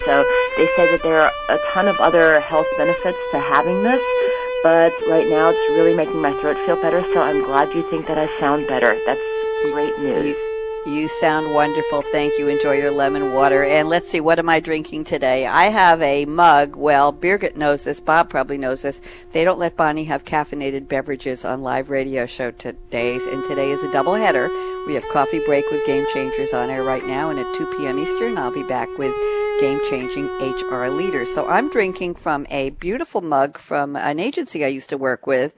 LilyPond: \new Staff \with { instrumentName = "violin" } { \time 4/4 \tempo 4 = 60 b'8 c''8 d''4. c''8 b'4~ | b'4 a'4 g'2 | a'2. ais'4 | a'4 g'4 f'2~ |
f'1~ | f'2. fis'4~ | fis'4 a'4.~ a'16 g'16 fis'4~ | fis'4 gis'4 fis'2 | }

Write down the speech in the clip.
So they say that there are a ton of other health benefits to having this, but right now it's really making my throat feel better. So I'm glad you think that I sound better. That's great news. You sound wonderful. Thank you. Enjoy your lemon water. And let's see, what am I drinking today? I have a mug. Well, Birgit knows this. Bob probably knows this. They don't let Bonnie have caffeinated beverages on live radio show todays. And today is a double header. We have coffee break with Game Changers on air right now. And at 2 p.m. Eastern, I'll be back with game changing HR leaders. So I'm drinking from a beautiful mug from an agency I used to work with,